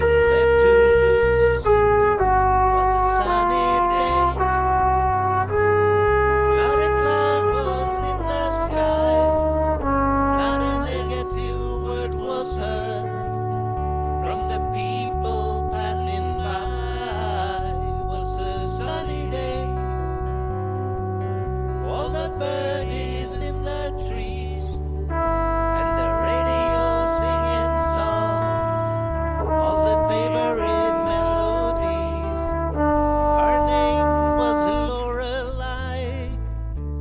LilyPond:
\new Staff \with { instrumentName = "trombone" } { \time 4/4 \tempo 4 = 55 ais'4. gis'8 fis'4 f'4 | fis'4 gis'2 fis'8 e'8 | dis'4 cis'4 fis'2~ | fis'1~ |
fis'1~ | fis'2. e'4~ | e'2. dis'4 | e'2 d'2 | }